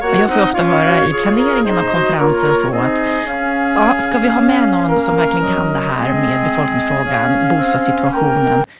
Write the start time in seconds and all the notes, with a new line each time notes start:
0.00 A#3 F#4 C#5 F#5
0.27 C4 D#4 D#5
0.52 C#4 F4 C#5 F5
0.83 F#4
1.09 F4 G#4 C#5
1.37 A#4
1.64 D#4 C5 D#5
1.91 F#4
2.17 A#3 F4 A#4 C#5
2.70 C4 D#4 G#4 D#5
3.24 C#4 F5
3.77 C#3
4.34 C#4
4.87 A#3 A#4
5.40 F#3 D#5
5.95 G#3 C4 G#4
7.01 C#4 F5
7.56 C4
8.12 A#3 A#4 G5